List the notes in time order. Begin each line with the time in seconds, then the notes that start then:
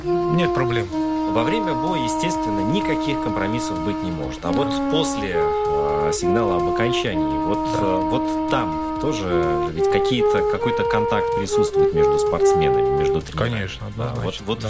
0.00 F4
0.85 D#4
4.40 C#4
5.28 G#4
6.16 F4
7.07 D#4
9.26 F4
9.73 G4
10.14 G#4
10.56 A#4
11.47 G#4
11.70 G4
11.91 G#4
12.35 G4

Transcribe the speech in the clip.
нет проблем. Во время боя, естественно, никаких компромиссов быть не может. А вот после э, сигнала об окончании, вот, да. э, вот там тоже ведь какие-то, какой-то контакт присутствует между спортсменами, между тренерами. Конечно, да. Вот, вот да.